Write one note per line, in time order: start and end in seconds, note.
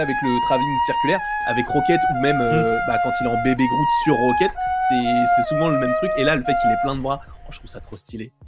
0.00 0.23 G#5
0.23 1.18 A#5
1.18 1.65 G#5
1.67 2.13 F#5
2.13 3.56 F5
3.58 4.03 A#5
4.03 4.51 G#5
4.55 5.02 F#5
5.03 5.44 F5
5.44 6.40 D#5
6.44 6.91 F5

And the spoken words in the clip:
avec le travelling circulaire, avec Rocket ou même euh, mm. bah, quand il est en bébé Groot sur Rocket, c'est souvent le même truc. Et là, le fait qu'il ait plein de bras, oh, je trouve ça trop stylé.